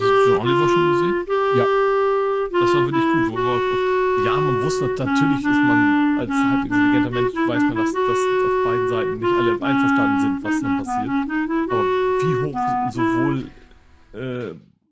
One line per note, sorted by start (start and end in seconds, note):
0.00 0.41 G4
0.42 1.25 F4
1.26 2.50 G4
2.50 2.89 F4
2.89 3.30 E4
3.32 4.99 F#4
5.02 5.41 C#4
5.41 6.24 D4
6.25 6.67 C#4
6.67 7.08 D4
7.09 7.30 F#4
7.32 7.51 E4
7.51 7.72 D4
7.72 7.92 E4
7.92 9.17 F#4
9.20 9.59 F4
9.59 10.41 C#4
10.41 10.60 D#4
10.60 10.80 C#4
10.83 11.04 B3
11.04 11.25 C#4
11.26 11.46 D#4
11.46 11.66 E4
11.66 12.50 F#4
12.50 12.92 B3
12.94 13.35 E4